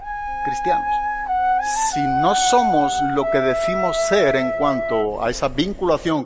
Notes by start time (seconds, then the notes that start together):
0.00 G#5
1.26 F#5
1.58 G#5
1.74 A5
1.90 F#5
3.18 E5